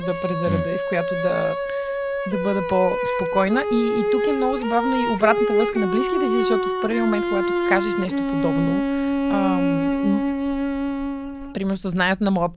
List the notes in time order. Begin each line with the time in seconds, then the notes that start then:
0.00 C#5
2.31 B4
3.47 G#4
4.61 A#4
5.19 G#4
5.75 F#4
6.92 F4
8.09 C#4